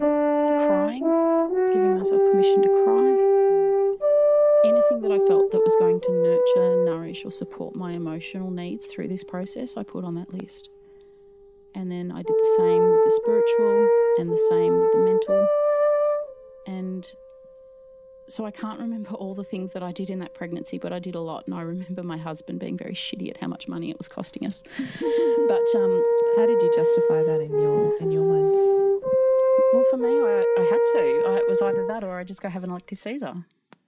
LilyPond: \new Staff \with { instrumentName = "horn" } { \time 4/4 \tempo 4 = 60 d'4 e'8 fis'8 g'2 | d''4 g'8 a'8 b'4 g'4~ | g'1~ | g'16 a'4 ais'4 a'4 d''8.~ |
d''16 c''2.~ c''8.~ | c''1~ | c''4 ais'2~ ais'8 gis'8 | g'4 c''4 ais'2 | }